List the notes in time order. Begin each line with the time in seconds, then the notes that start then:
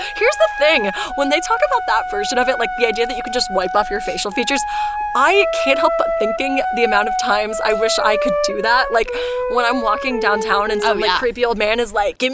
0.00 G#5
1.07 F#5
4.28 G#5
5.31 E5
6.37 F#5
7.46 E5
7.99 D5
8.48 C#5
9.05 B4
9.56 C#5
10.10 A4
10.61 G#4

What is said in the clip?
Here's the thing. When they talk about that version of it, like the idea that you can just wipe off your facial features, I can't help but thinking the amount of times I wish I could do that. Like when I'm walking downtown and oh, some Oh, like creepy old man is like, give